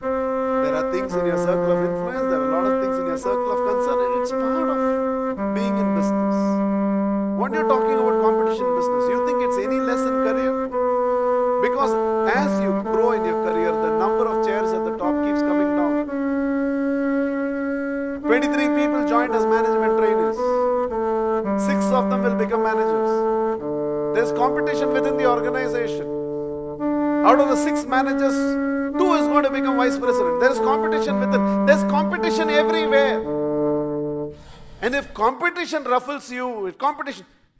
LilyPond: \new Staff \with { instrumentName = "bassoon" } { \time 4/4 \tempo 4 = 56 c'4 f4 c'4 b4 | c'4 g2 a4 | b4 c'4 b4 a8 g8 | a2 d'4 cis'4~ |
cis'4 d'4 a4 b8 a8 | g4 a4 d2~ | d4 d'4 cis'4 d'8 cis'8 | b8 a8 g4 a4 d4 | }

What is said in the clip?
There are things in your circle of influence, there are a lot of things in your circle of concern, and it's part of being in business. When you're talking about competition in business, you think it's any less in career? Because as you grow in your career, the number of chairs at the top keeps coming down. 23 people joined as management trainees. Six of them will become managers. There's competition within the organization. Out of the six managers, two is going to become vice president. There is competition within. There's competition everywhere. And if competition ruffles you, competition,